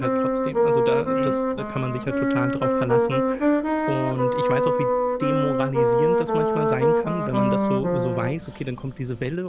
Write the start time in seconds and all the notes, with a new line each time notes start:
0.00 C4
0.53 A#3
1.04 C4
1.56 G#3
2.06 C#4
2.59 C4
2.88 A#3
3.09 C4
3.40 D4
3.63 D#4
4.16 B3
5.18 C4
5.73 A#3
6.26 A3
6.79 A#3
7.03 G#3
7.31 G3
7.81 F3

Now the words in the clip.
halt trotzdem. Also da, mhm. das, da kann man sich ja total drauf verlassen. Und ich weiß auch, wie demoralisierend das manchmal sein kann, wenn man das so, so weiß, okay, dann kommt diese Welle